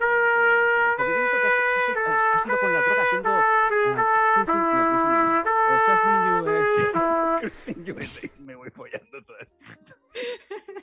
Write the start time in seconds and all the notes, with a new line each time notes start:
0.00 A#4
0.97 B4
1.95 A4
2.47 B4
3.24 A4
3.70 G#4
3.97 A4
4.47 E4
5.45 A4
6.45 G#4
6.94 E4